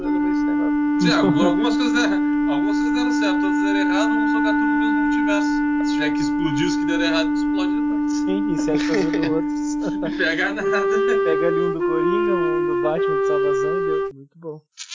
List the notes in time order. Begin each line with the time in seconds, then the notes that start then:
0.00 D4
10.60 G4
11.76 F4
12.94 G4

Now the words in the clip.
resolver esse negócio. Sim, algumas coisas deram, algumas coisas deram certo, outras deram errado, vamos jogar tudo no mesmo multiverso. Se tiver que explodir os que deram errado, explode depois. Sim, e segue fazendo outros. Não pega nada. Pega ali um do Coringa, um do Batman de salvação e deu. Muito bom.